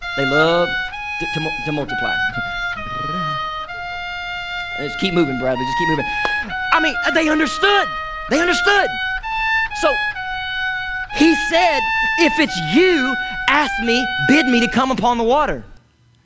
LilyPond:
\new Staff \with { instrumentName = "oboe" } { \time 4/4 \tempo 4 = 130 f''4 fis''4 gis''2 | fis''4 f''4 dis''2 | f''1 | ais''4 gis''4 fis''4 f''8 dis''8~ |
dis''2 f''4 fis''4 | a''4 gis''4 fis''2 | gis''4 a''2 fis''4~ | fis''4. g''8 fis''2 | }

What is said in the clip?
They love to, to, to multiply. Just keep moving, Bradley. Just keep moving. I mean, they understood. They understood. So he said, If it's you, ask me, bid me to come upon the water.